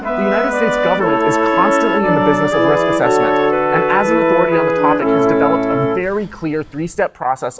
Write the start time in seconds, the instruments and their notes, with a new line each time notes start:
0.00 bassoon G#3, saxophone B3, trumpet B4, clarinet E5
0.51 clarinet D5
0.99 bassoon A3, saxophone E4, trumpet A4, clarinet C#5
1.51 bassoon C#4
2.01 bassoon F#3, saxophone D4, clarinet D5
2.50 bassoon E3, saxophone E4, trumpet G#4
3.00 bassoon D3, saxophone F#4, trumpet A4, clarinet C#5
3.51 clarinet B4
4.01 bassoon E3, saxophone E4
4.51 trumpet G#4
4.77 saxophone D4
4.99 bassoon A2, saxophone C#4, trumpet E4, clarinet A4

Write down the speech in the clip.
The United States government is constantly in the business of risk assessment, and as an authority on the topic, has developed a very clear three step process